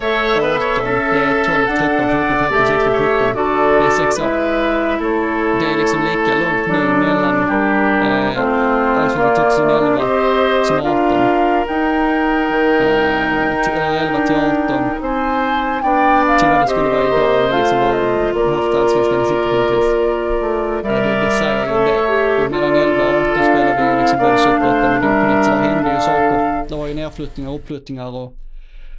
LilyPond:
<<
  \new Staff \with { instrumentName = "flute" } { \time 4/4 \tempo 4 = 72 e''2 fis''4 e''4 | d''4 e''4 cis''2 | d''4 ais'4 c''4 d''4 | dis''4 f''4 g''2~ |
g''2 gis''4 g''8 f''8 | dis''4 f''8 dis''8 d''2~ | d''4 e''2 d''4 | f''2 e''4 f''4 | }
  \new Staff \with { instrumentName = "oboe" } { \time 4/4 cis''8 b'16 cis''16 a'4. d''4 cis''8 | a'4 b'4 a'2~ | a'4 g'4 f'2 | c''4 ais'2.~ |
ais'2 c''4 d''4 | c''2 ais'2~ | ais'4 d''4 cis''4 a'4~ | a'4 d''8 c''8 ais'4 a'4 | }
  \new Staff \with { instrumentName = "clarinet" } { \time 4/4 a'2. g'4 | fis'4 e'2. | d'2 c'4 ais8 a16 d'16 | g'4 f'4 dis'2~ |
dis'2. d'4 | g'4 f'2.~ | f'4 ais'4 a'8 g'8 f'4~ | f'8 e'8 d'2. | }
  \new Staff \with { instrumentName = "bassoon" } { \time 4/4 a8 b8 cis'4 d'4 a4 | d4 gis4 a2 | fis4 g4 a4 ais4 | c'4 d'4 dis'4 dis4 |
dis'4 d'4 c'4 b4 | c'8 ais8 a4 ais2~ | ais8 a8 g4 a4 d4 | d'8 c'8 ais8 a8 g4 d4 | }
>>